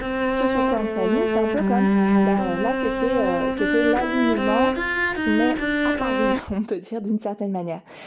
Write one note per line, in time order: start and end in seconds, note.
0.00 0.77 C4
0.77 1.57 A3
1.58 2.37 G3
2.37 3.57 C4
3.57 3.97 D4
3.99 4.36 E4
4.36 4.76 C4
4.76 5.15 F4
5.15 5.55 D#4
5.59 5.98 D4
5.98 6.38 C4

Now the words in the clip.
ce sur quoi on s'aligne c'est un peu comme bah là c'était euh, c'était l'alignement qui m'est apparu, on peut dire d'une certaine manière.